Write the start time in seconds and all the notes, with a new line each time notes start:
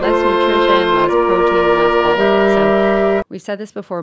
0.00 A3 F4 C5
1.08 A#3 A#4 D5
2.16 G3 G4 E5